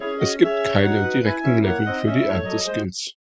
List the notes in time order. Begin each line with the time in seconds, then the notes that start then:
0.00 C#4 E4 G#4 C#5
0.18 F#4 D#5
0.41 G#4 C#5 E5
0.81 D#4 F#4 F#5
1.00 B4
1.22 E4 G#5
1.42 C#4 E5
1.61 A#3 C#5 F#5
1.84 C4 D#4 D#5
2.04 C#4 E5
2.20 E4
2.26 A3 C#5
2.43 F#3 A4 D#5
2.63 G#3 G#4 C5
2.78 F#4